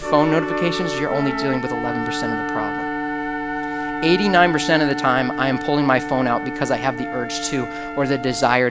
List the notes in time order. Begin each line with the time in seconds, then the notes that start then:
0.00 D4 F#4 A4 D5
1.06 A3 C#4 E5
1.60 D3 D4 F#5
6.97 F5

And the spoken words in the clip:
phone notifications, you're only dealing with 11% of the problem. 89% of the time, I am pulling my phone out because I have the urge to or the desire